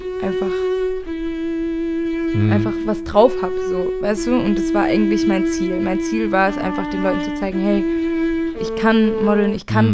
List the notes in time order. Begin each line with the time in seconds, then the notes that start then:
0.00 F#4
1.06 E4
3.14 F#4
4.16 E4
6.46 D4
7.53 E4
8.55 A3